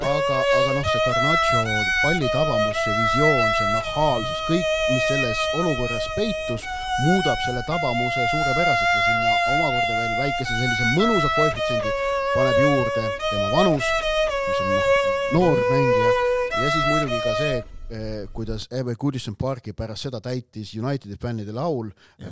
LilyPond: \new Staff \with { instrumentName = "violin" } { \time 4/4 \tempo 4 = 109 cis''4. dis''8 e''4 fis''4 | dis''4 e''2 dis''4~ | dis''1 | fis''2 f''2~ |
f''2. fis''4 | e''4 dis''8 cis''2~ cis''8 | dis''4 e''8 dis''8 cis''2 | b'2 e''4 dis''4 | }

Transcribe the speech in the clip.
aga, aga noh, see Garnacho pallitabamus, see visioon, see nahaalsus, kõik, mis selles olukorras peitus, muudab selle tabamuse suurepäraseks ja sinna omakorda veel väikese sellise mõnusa koefitsiendi paneb juurde tema vanus, mis on noh, noor mängija, ja siis muidugi ka see, Eh, kuidas Eve Goodison Parki pärast seda täitis Unitedi fännide laul ja.